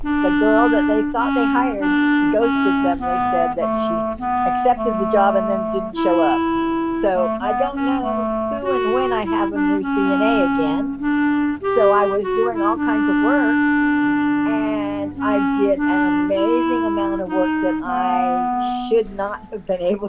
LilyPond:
\new Staff \with { instrumentName = "clarinet" } { \time 4/4 \tempo 4 = 101 d'2 cis'4 d'4 | cis'4 b4 a4 b4 | a2 e'2 | a8 b8 cis'8 a4 fis'4 e'8 |
d'8 cis'2 d'4 g'8~ | g'8 fis'8 e'8 d'2~ d'8~ | d'4. cis'4 d'4 e'8~ | e'4 dis'4 b2 | }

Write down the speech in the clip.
The girl that they thought they hired ghosted them. They said that she accepted the job and then didn't show up. So I don't know who and when I have a new CNA again. So I was doing all kinds of work and I did an amazing amount of work that I should not have been able